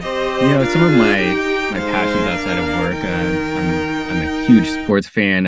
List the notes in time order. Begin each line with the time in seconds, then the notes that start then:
0.00 C4 G4 C5 D#5
0.58 D4 F4 A#4 F5
0.88 G#4
1.17 D#4 G4 G5
1.75 G#3 C5 F5
2.28 A#3 D4 A#4
2.89 D#3 D#4 G5
4.05 D#4